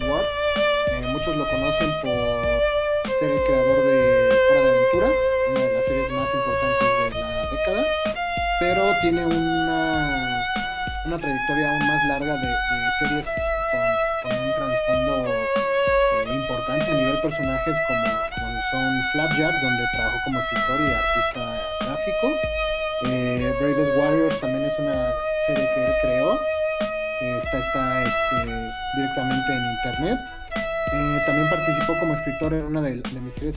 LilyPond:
\new Staff \with { instrumentName = "violin" } { \time 4/4 \tempo 4 = 59 d''4 dis''4 d''4 c''4~ | c''2 cis''4 dis''4 | f''4 fis''2 gis''4 | fis''4 e''4 dis''4 cis''4 |
dis''4 e''4 fis''2 | e''4 dis''2 cis''4 | dis''2. e''4 | fis''2 e''2 | }